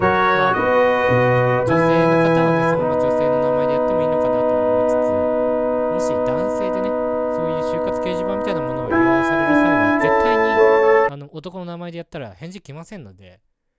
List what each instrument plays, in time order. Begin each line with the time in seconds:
0.00 tuba F#3, trombone F#4, horn A#4, trumpet C#5
0.53 tuba B3, horn B4, trumpet D#5
1.09 tuba B2
1.66 tuba E3, trombone E4, trumpet G#5
2.78 tuba B3, trombone D#4, trumpet F#5
8.90 trombone E4, tuba E4, trumpet G#5
9.45 tuba D4
9.99 tuba C#4, horn A4, trumpet A5
10.53 tuba A3, horn C#5
10.82 trombone A4